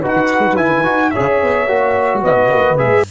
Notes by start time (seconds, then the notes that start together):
0.00 D#4 F#4 B4
0.07 F#5
0.56 E4 G#5
0.84 D#4 F#4
1.10 C#4 G#4 C#5 E5
1.42 B3
1.67 A#3 F#4
2.21 B3 B4 D#5
2.50 A#3
2.77 G#3 G#4 E5